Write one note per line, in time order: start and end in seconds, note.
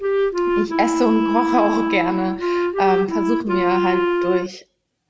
0.00 0.32 G4
0.32 0.66 F4
0.67 2.38 E4
2.38 2.73 F4
2.73 3.07 G4
3.07 3.42 E4
3.46 4.46 F4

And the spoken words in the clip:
ich esse und koche auch gerne, ähm, versuche mir halt durch